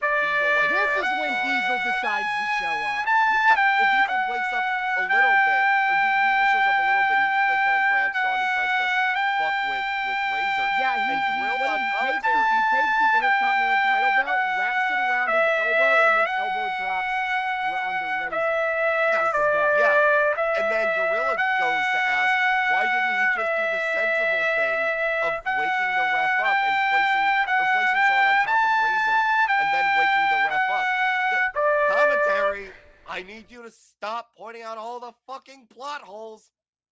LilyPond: \new Staff \with { instrumentName = "trumpet" } { \time 4/4 \tempo 4 = 59 d''4 fis''4 gis''4 a''8 g''8 | fis''4 g''2. | fis''4 g''2. | a''4 g''4 fis''4 e''4 |
fis''2 e''4 d''4 | e''4 fis''2 e''4~ | e''4 fis''4 g''4 fis''8 g''8 | a''4 g''4 fis''4 d''4 | }